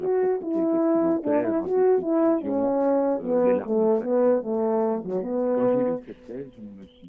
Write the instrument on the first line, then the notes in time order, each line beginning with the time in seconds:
horn
0.00 F#4
0.42 E4
1.23 D4
1.43 E4
1.64 F#4
2.02 E4
2.41 C#4
3.22 B3
3.65 A3
4.02 B3
4.42 A3
5.04 F#3
5.23 B3